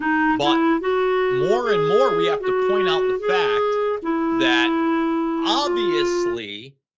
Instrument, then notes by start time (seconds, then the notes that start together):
clarinet
0.00 D#4
0.42 E4
0.80 F#4
1.62 G#4
2.40 F#4
3.19 G#4
4.02 E4
5.62 F4